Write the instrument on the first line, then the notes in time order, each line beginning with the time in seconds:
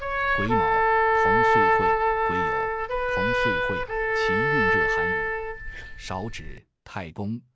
oboe
0.00 C#5
0.48 A4
2.89 B4
3.88 A4